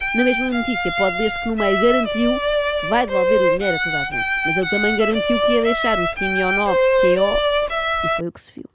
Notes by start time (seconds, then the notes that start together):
0.00 G5
0.51 F5
1.57 E5
2.05 D5
3.08 C5
3.59 F#5
4.11 G5
4.62 F#5
4.99 E5
5.14 D5
5.63 E5
6.16 G5
6.66 C5
7.17 D5
7.69 E5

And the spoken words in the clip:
Na mesma notícia pode ler-se que o número garantiu que vai devolver o dinheiro a toda a gente. Mas ele também garantiu que ia deixar o Simionov KO e foi o que se viu.